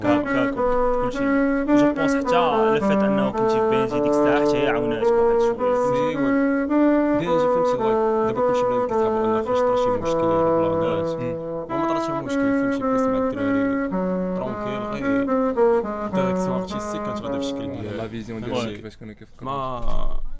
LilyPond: \new Staff \with { instrumentName = "bassoon" } { \time 4/4 \tempo 4 = 108 d'8 cis'8 b4 cis'4 d'8 cis'8 | b8 a8 g4 a4 d4~ | d4 ais4 b4 cis'4 | d'4 b4 a4 b4 |
a4 b4 e2~ | e4 e'4 cis'4 c'4 | cis'4 fis4 gis4 cis'8 c'8 | ais8 gis8 fis4 gis4 cis4 | }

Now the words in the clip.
هكاك وبكل شيء اللي وجو بونس حتى لفت انه كنتي في بي جي ديك الساعة حتى هي عاوناتك واحد شوية فهمتي؟ سي وال- بين جي فهمتي؟ لايك دابا كلشي بنادم كيسحبوا أن خرج طرا شي مشكل وبلانات. وما طرا حتى مشكل فهمتي؟ بيس مع الدراري. ترونكيل غير ديريكسيون ارتستيك كانت غادا في الشكل لا ديالها فيزيون فهمتي؟ ديالك كيفاش كانوا كيفكروا ما